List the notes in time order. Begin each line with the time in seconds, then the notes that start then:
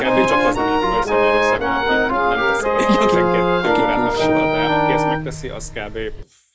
0.00 C4 D#4 C5 G#5
0.28 D4 F4
0.54 D#4 F#4 A#4 A#5
0.81 F#3 F4
1.04 G#3 D#4 C5 G#5
1.58 A#3 C#4 A#4 F#5
1.88 C4 D#4
2.08 C#4 F4 G#4 F5
2.36 G4 A#4
2.59 G#3 G#4 C5 D#5
3.13 F3 F5
3.63 A#3 D4 A#4
4.15 D#3 D#4 G5
4.66 D4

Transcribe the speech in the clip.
kb. csak az nem influencer Magyarországon, aki nem, nem teszi bele a Aki- 12 aki órát kussol. naponta, de aki ezt megteszi, az kb.